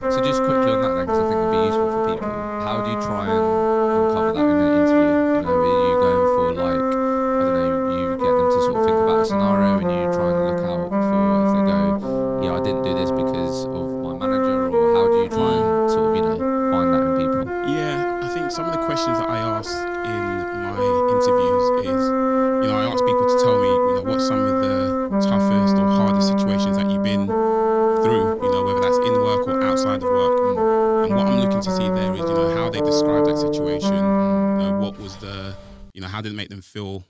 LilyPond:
\new Staff \with { instrumentName = "bassoon" } { \time 4/4 \tempo 4 = 55 c'4 a4 gis4 a4 | d'4 b4 c'4. b8 | a8 g8 f4 g4 c4~ | c4 c'8 ais8 a4 c'4 |
f'4 e'4 f'4 b4 | c'4 b4 c'4 g4~ | g4 a4 b4 c'8 b8 | a8 g8 fis8 e8 d4 g4 | }